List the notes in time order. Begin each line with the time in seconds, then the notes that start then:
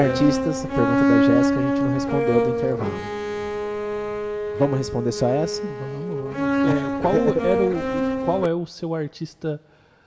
0.00 C4
0.69 C#4
2.08 A#3
2.82 G#3
6.32 C#4
7.05 C4
7.38 A#3
7.73 C4